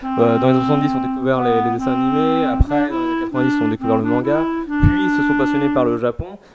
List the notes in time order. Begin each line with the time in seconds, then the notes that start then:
0.02 C4
1.34 B3
1.77 C4
2.66 D4
2.88 E4
3.31 D4
3.79 C4
4.01 D4
4.22 E4
4.66 D4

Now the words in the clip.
euh, dans les années 70, ont découvert les, les dessins animés, après, dans les années 90, ont découvert le manga, puis se sont passionnés par le Japon.